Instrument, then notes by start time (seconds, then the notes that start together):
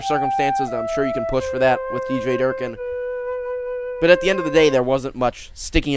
flute
0.00 G5
0.66 E5
1.38 C5
2.75 B4
4.12 C5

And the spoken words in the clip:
circumstances, and I'm sure you can push for that with DJ Durkin. But at the end of the day, there wasn't much sticking